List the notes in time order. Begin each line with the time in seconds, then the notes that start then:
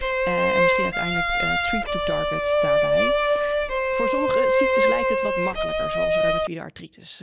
0.00 C5
0.92 F5
1.86 D5
3.68 C5
5.55 D#5